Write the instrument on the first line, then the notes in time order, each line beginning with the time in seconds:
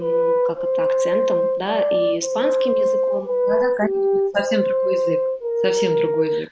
horn
0.00 B4
0.56 C5
1.66 D5
2.21 C5
3.25 B4
3.79 G4
4.34 C5
5.41 A#4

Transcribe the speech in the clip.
как это, акцентом, да, и испанским языком. Да, да, конечно, совсем другой язык. Совсем другой язык.